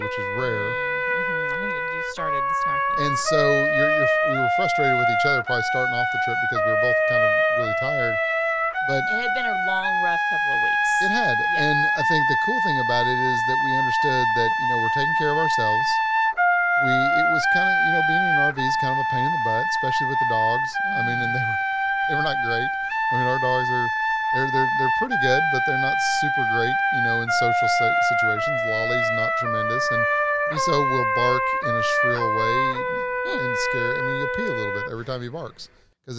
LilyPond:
\new Staff \with { instrumentName = "trumpet" } { \time 4/4 \tempo 4 = 55 b'2 cis''4 dis''4 | f''4 fis''4 dis''4 e''4 | fis''4 gis''2 a''4~ | a''2. f''4 |
g''4 a''2 g''4~ | g''4 a''2 g''4~ | g''4 f''4 e''4 d''4 | c''4 d''8 c''8 b'2 | }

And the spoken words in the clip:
which is rare. Mhm. i think you started the snarky And so you're you're we were frustrated with each other, probably starting off the trip because we were both kind of really tired. But it had been a long rough couple of weeks It had. Yeah. And I think the cool thing about it is that we understood that, you know, we're taking care of ourselves. We it was kind of, you know, being in an RV is kind of a pain in the butt, especially with the dogs. I mean, mm-hmm. and they were they were not great. I mean, our dogs are they're they're they're pretty good, but they're not super great, you know, in social situations. Lolly's not tremendous and Miso will bark in a shrill way hmm. and scare. I mean, you'll pee a little bit every time he barks because